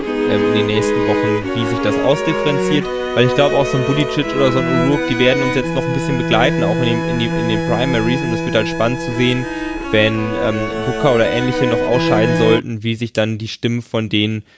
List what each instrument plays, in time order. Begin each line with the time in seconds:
0.00 cello G#3, viola B3, violin D#4 G#4
0.71 viola D#4, violin G#4 B4
1.41 cello A#3, viola C#4, violin F#4 C#5
1.79 violin G#4
2.09 viola F#4, violin A#4
2.16 cello G#3
2.47 cello F#3
2.82 cello B3, violin B4 D#5
3.48 cello A3
4.22 cello G#3, viola E4, violin E5
4.56 cello E3
4.91 cello B3, violin F#5
5.26 viola D#4
5.61 cello E3, viola E4, violin G#5
9.14 cello E4
9.42 cello D#4
9.83 cello C#4, violin C#5
10.15 cello B3
10.50 cello A3, violin F#5
11.20 cello B3, viola D#4, violin B4
11.90 cello E3, viola E4, violin G#5
12.25 viola D#4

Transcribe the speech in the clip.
ähm, in den nächsten Wochen, wie sich das ausdifferenziert, weil ich glaube auch so ein Budicic oder so ein Uruk, die werden uns jetzt noch ein bisschen begleiten, auch in, den, in, die, in den Primaries und es wird halt spannend zu sehen, wenn ähm, Booker oder ähnliche noch ausscheiden sollten, wie sich dann die Stimmen von denen